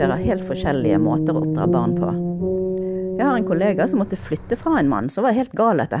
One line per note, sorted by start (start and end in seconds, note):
0.00 0.79 F#3
0.79 1.60 D#3
1.63 2.40 F3
2.40 4.02 F#3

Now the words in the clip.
dere har helt forskjellige måter å oppdra barn på. Jeg har en kollega som måtte flytte fra en mann som var helt gal etter